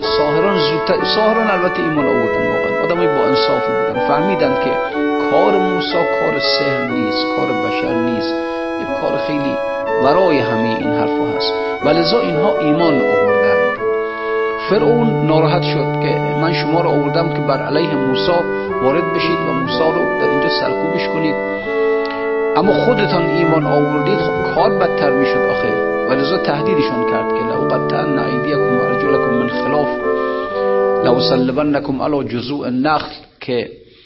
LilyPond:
<<
  \new Staff \with { instrumentName = "trumpet" } { \time 4/4 \tempo 4 = 61 cis''4 d''4 e''4 fis''4 | g''4 fis''4 e''4 fis''4 | gis''2 a''4 fis''4~ | fis''4 e''8 d''8 cis''4 fis''4~ |
fis''2 b'4 cis''4 | d''4 e''2 fis''8 e''8 | fis''4 d''2 cis''4 | d''1 | }
  \new Staff \with { instrumentName = "horn" } { \time 4/4 a'2 b'4 cis''4 | b'4 a'4 cis''4 b'4~ | b'4 cis''2 a'4 | d''4~ d''16 b'8. a'2~ |
a'2 g'2 | fis'4 b'4 a'4. g'8 | a'4 g'4 e'2 | fis'4 g'4 fis'4 g'4 | }
  \new Staff \with { instrumentName = "trombone" } { \time 4/4 e'4 fis'4 e'4 a'4 | d'8 e'8 fis'4 a'8 gis'8 fis'4 | e'2. d'8 e'8 | fis'8 cis'16 fis'16 b4 e'4 d'4~ |
d'2. e'4 | d'2 cis'4 d'4 | c'4 b2 a4~ | a4 b8 c'8 d'8 c'8 b4 | }
  \new Staff \with { instrumentName = "tuba" } { \time 4/4 a4 fis4 gis4 a4 | b8 cis'8 d'4 cis'4 dis'4 | e'4 cis'4 a4 d'8 cis'8 | b8 a8 gis4 a4 d4~ |
d2 g4 fis8 e8 | b8 a8 g4 a4 d4~ | d8 e16 fis16 g4 gis4 a4 | d4 g8 a8 b8 a8 g8 e8 | }
>>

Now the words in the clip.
ساهران زودتر ساهران البته ایمان آوردن واقعا. آدمای با انصافی بودن. فهمیدن که کار موسی کار سحر نیست کار بشر نیست. یک کار خیلی ورای همه این حرفو هست. ولذا اینها ایمان آوردند. فرعون ناراحت شد که من شما رو آوردم که بر علیه موسی وارد بشید و موسی رو در اینجا سرکوبش کنید. اما خودتان ایمان آوردید خب کار بدتر می‌شد آخه. ولذا تهدیدشون کرد که لو قطعن ایدیکم و ارجلکم من خلاف لو سلبنکم علی جزوع النخل که